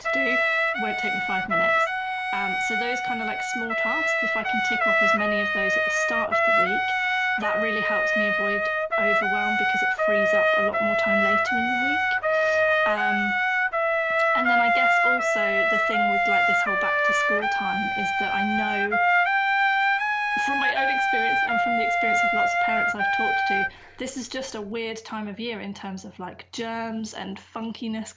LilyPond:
\new Staff \with { instrumentName = "trumpet" } { \time 4/4 \tempo 4 = 81 e''4 fis''4 e''8 fis''4.~ | fis''4 e''4 fis''8 e''8 dis''4~ | dis''8 e''8 fis''4 dis''2 | e''8 fis''4 dis''4 e''4 fis''8~ |
fis''8 dis''4 fis''4 e''4 f''8~ | f''8 e''4 f''4 d''4 g''8~ | g''4. f''8 g''4 gis''4 | g''4 f''2 g''4 | }